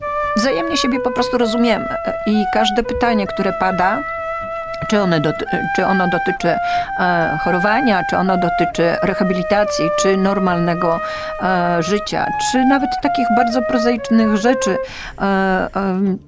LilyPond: \new Staff \with { instrumentName = "flute" } { \time 4/4 \tempo 4 = 129 d''4 cis''4 b'4 e''4~ | e''4 fis''4 b'4 e''4~ | e''2.~ e''8. g''16~ | g''4.~ g''16 f''4 g''4~ g''16~ |
g''4.~ g''16 f''4 dis''4~ dis''16~ | dis''8. d''4 dis''2~ dis''16~ | dis''2 gis''4 g''8 fis''8 | f''4 dis''4 cis''4 c''4 | }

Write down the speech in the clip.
wzajemnie siebie po prostu rozumiemy. E, I każde pytanie, które pada, czy, one czy ono dotyczy e, chorowania, czy ono dotyczy rehabilitacji, czy normalnego e, życia, czy nawet takich bardzo prozaicznych rzeczy, e, em,